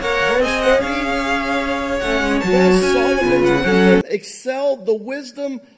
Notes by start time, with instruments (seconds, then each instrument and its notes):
0.00 cello A#3, viola A#4, violin C#5 F#5
0.39 cello C4, viola G#4, violin D#5 G#5
0.61 violin F#5
0.80 cello C#4, violin C#5 F5
1.99 cello A3, viola C#4, violin F#5
2.21 cello G#3
2.39 cello F#3, viola F#4, violin A5
2.81 cello C#4, violin G#5
3.19 cello C#3, viola F4, violin B4
3.44 violin F#5
3.63 cello F#3, viola C#4, violin A4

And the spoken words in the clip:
verse 30. Thus Solomon's wisdom excelled the wisdom